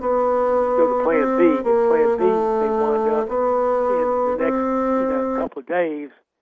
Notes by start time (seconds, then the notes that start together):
0.00 B3
1.09 C4
1.63 A#3
2.17 A3
3.28 B3
4.37 C4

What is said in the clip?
go to Plan B. And Plan B, they wind up in the next you know couple of days